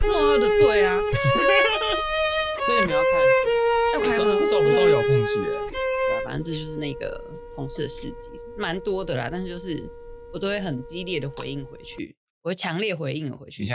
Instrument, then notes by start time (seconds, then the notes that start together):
violin
0.01 G#4
1.12 C#5
1.71 D#5
2.59 C#5
2.88 C5
3.44 A#4
3.98 G#4
5.73 C5
6.28 A#4